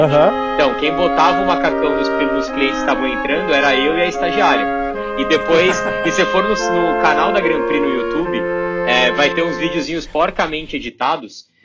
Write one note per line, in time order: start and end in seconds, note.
0.00 0.82 C4
0.00 1.65 G#4
0.00 0.83 D#5
0.00 0.82 G#5
0.82 2.45 C#4
0.82 1.65 C#5
0.82 1.65 F5
1.65 2.47 G4
1.65 2.47 A#4
1.65 2.47 D#5
2.45 3.27 C4
2.45 3.28 D#4
2.45 2.88 D#5
2.45 3.69 G#5
2.89 3.29 C#5
3.28 4.12 G#3
3.28 6.57 G#4
3.28 4.11 C5
3.69 4.10 F#5
4.12 4.93 C#4
4.12 4.93 C#5
4.12 4.94 F5
4.93 6.56 G#3
4.93 7.80 C5
4.93 6.58 D#5
6.56 7.38 A3
6.56 9.86 F4
6.56 7.40 F5
7.39 8.21 A#3
7.39 8.23 C#5
7.80 8.21 A#4
8.23 9.88 F3
8.23 9.88 A4
8.23 9.87 C5